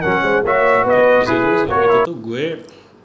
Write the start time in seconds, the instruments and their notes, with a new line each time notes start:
0.00 tuba F#3, trombone C#4, horn A#4, trumpet F#5
0.22 tuba G#3, horn C5
0.43 tuba A#3, trombone F#4, horn C#5, trumpet E5
0.83 tuba B3, horn B4, trumpet D#5
1.25 tuba E4, horn G#4, trombone G#4, trumpet B4
1.67 tuba A#3, trombone F#4, horn A#4, trumpet C#5
1.88 trombone E4